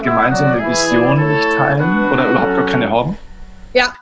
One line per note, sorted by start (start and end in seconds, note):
0.00 0.30 G#3
0.00 0.60 B3
0.00 0.29 E4
0.00 0.29 E5
0.29 0.60 F#3
0.29 0.57 F#4
0.29 0.59 D5
0.57 1.19 E3
0.57 1.76 E4
0.57 1.15 G#4
0.57 0.88 E5
0.89 1.18 D5
1.17 1.76 A3
1.17 1.75 A4
1.17 1.76 C#5
1.76 2.34 B3
1.76 2.34 D4
1.76 2.95 F#4
1.76 2.36 B4
2.35 2.93 F#3
2.35 2.94 C#4
2.35 2.95 A4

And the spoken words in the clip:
gemeinsame Vision nicht teilen oder überhaupt gar keine haben? Ja,